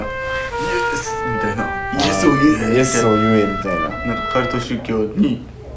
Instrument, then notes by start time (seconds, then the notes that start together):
oboe
0.00 C5
0.51 A#4
1.04 A4
1.56 G4
2.06 D5
2.61 E5
3.65 D5
3.89 E5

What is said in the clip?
イエスみたいな。イエスを言えみたいな。イエスを言えみたいな。なんかカルト宗教に